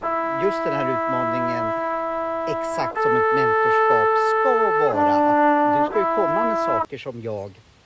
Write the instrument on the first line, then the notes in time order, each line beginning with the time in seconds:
trombone
0.02 E4
2.95 A4
4.92 D4
5.91 E4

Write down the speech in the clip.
just den här utmaningen exakt som ett mentorskap ska vara. Att du ska ju komma med saker som jag,